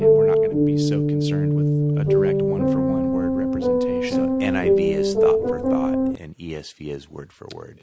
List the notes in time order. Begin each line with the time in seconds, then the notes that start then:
0.00 A3
0.51 D3
2.06 G3
2.58 C4
3.61 B3
4.10 C4
4.63 G3
5.14 A3
5.43 B3
5.63 C4